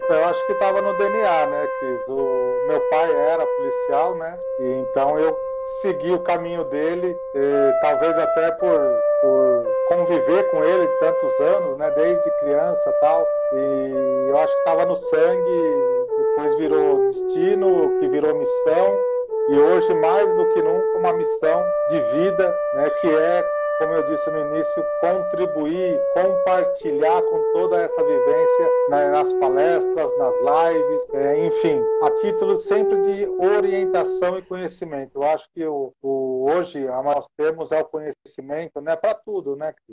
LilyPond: \new Staff \with { instrumentName = "horn" } { \time 4/4 \tempo 4 = 56 c''2 b'2 | c''2. e''4 | d''4 c''2 d''4~ | d''4 cis''4 b'4 a'8 g'8 |
fis'4 b'4 a'2 | d''1 | cis''4 a'4 b'4 fis'4 | b'4 a'4. g'8 fis'4 | }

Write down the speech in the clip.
Eu acho que estava no DNA, né, Cris? O meu pai era policial, né? E então eu segui o caminho dele, e, talvez até por, por conviver com ele tantos anos, né? Desde criança tal. E eu acho que estava no sangue, depois virou destino, que virou missão, e hoje, mais do que nunca, uma missão de vida, né, que é, como eu disse no início, contribuir, compartilhar com toda essa vivência né, nas palestras, nas lives, é, enfim, a título sempre de orientação e conhecimento. Eu acho que o, o hoje nós temos é o conhecimento né, para tudo, né?